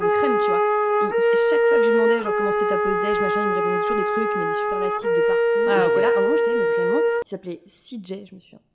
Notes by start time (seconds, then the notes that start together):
0.00 G#4
1.11 A#4
2.24 G#4
5.02 A#4